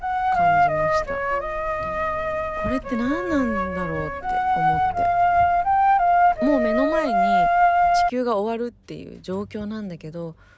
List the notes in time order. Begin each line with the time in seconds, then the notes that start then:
0.00 F#5
0.35 F5
0.68 D#5
1.06 C#5
1.40 D#5
2.83 C#5
4.21 F#5
4.93 F5
5.64 G5
5.98 F5
6.35 D#5
7.06 F5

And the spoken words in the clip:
感じました。これって何なんだろうって思って。もう目の前に地球が終わるっていう状況なんだけど